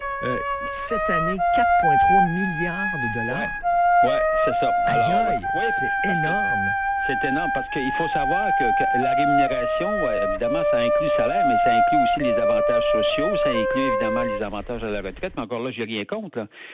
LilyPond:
\new Staff \with { instrumentName = "flute" } { \time 4/4 \tempo 4 = 133 cis''2 dis''4 f''4 | g''4 gis''2. | f''4 dis''4 f''2 | g''1~ |
g''4 gis''4 g''2 | f''4 dis''2 d''4~ | d''4 f''2 d''4~ | d''4 dis''8 d''8 c''2 | }